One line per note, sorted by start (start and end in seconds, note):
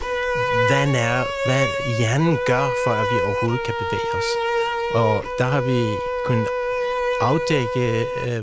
0.01 0.85 B4
0.85 2.15 C#5
2.19 3.48 B4
3.48 5.22 A#4
5.24 8.26 B4